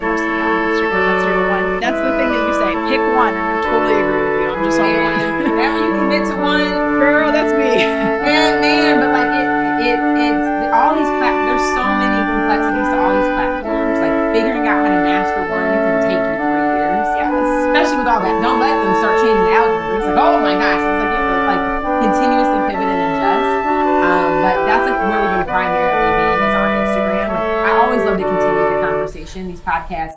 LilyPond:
<<
  \new Staff \with { instrumentName = "flute" } { \time 4/4 \tempo 4 = 66 cis''4 d''4 e''8 d''8 cis''4 | b'2 cis''4 d''4 | e''4 fis''2~ fis''8 g''8 | a''4 g''2 e''4 |
fis''4 e''4 fis''4 gis''4 | a''2 fis''2 | g''4 a''2 g''4 | fis''4 e''2 d''4 | }
  \new Staff \with { instrumentName = "oboe" } { \time 4/4 a'2 b'4 a'4~ | a'4 gis'4 a'2~ | a'1 | d''2 b'4 a'4~ |
a'2. b'4 | cis''2 d''2~ | d''4 e''4~ e''16 b'4~ b'16 cis''8 | d''2 cis''4 a'4 | }
  \new Staff \with { instrumentName = "clarinet" } { \time 4/4 e'4 fis'4 e'2 | fis'4 e'2 d'4~ | d'8 cis'8 d'2. | fis'4 d'2 e'4 |
d'4 a4 d'2 | e'4 a'2. | d'4 a'8 g'8 fis'4 g'8 a'8 | b'2 a'8. g'16 fis'4 | }
  \new Staff \with { instrumentName = "bassoon" } { \time 4/4 a4 fis4 gis4 a4 | d4 e4 a8 g8 fis8 d8 | a4 d2 d'4~ | d'4 g8 a8 b4 cis'4 |
d'4 cis'4 d'4 b4 | a2 d'4~ d'16 cis'8. | b4 cis'4 d'4 e'4 | b8 a8 g4 a4 d4 | }
>>